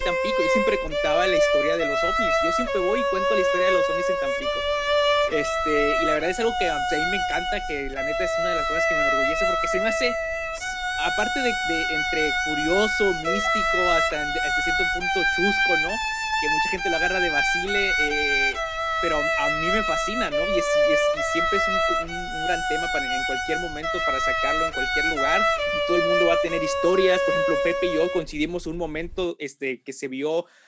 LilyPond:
\new Staff \with { instrumentName = "violin" } { \time 4/4 \tempo 4 = 68 c''4 d''4 e''4 cis''4~ | cis''4 d''4 e''4 fis''4~ | fis''4 e''2. | fis''2. e''4 |
fis''4 g''4 a''4 g''4 | fis''8 g''8 e''2 d''4 | e''4 fis''2 e''4 | fis''8 e''8 d''4 cis''2 | }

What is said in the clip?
Tampico, yo siempre contaba la historia de los ovnis, yo siempre voy y cuento la historia de los ovnis en Tampico. Este, y la verdad es algo que a mí me encanta, que la neta es una de las cosas que me enorgullece, porque se me hace, aparte de, de entre curioso, místico, hasta, en, hasta cierto punto chusco, ¿no? Que mucha gente lo agarra de vacile, eh, pero a mí me fascina, ¿no? Y, es, y siempre es un, un, un, gran tema para, en cualquier momento para sacarlo en cualquier lugar y todo el mundo va a tener historias. Por ejemplo, Pepe y yo coincidimos un momento este, que se vio